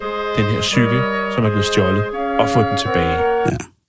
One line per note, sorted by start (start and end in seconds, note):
0.00 0.70 G#3
0.00 0.69 G#4
0.00 0.70 C5
0.00 2.10 D#5
0.70 1.41 G3
0.70 1.42 A#4
0.70 1.42 C#5
1.41 2.12 G#3
1.41 2.84 G#4
1.41 2.12 C5
2.12 2.82 C#4
2.12 3.50 C#5
2.12 2.83 F5
2.83 3.17 C4
2.83 3.50 A#4
2.83 3.50 F#5
3.17 3.50 A#3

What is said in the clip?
den her cykel, som er blevet stjålet, og få den tilbage. Ja.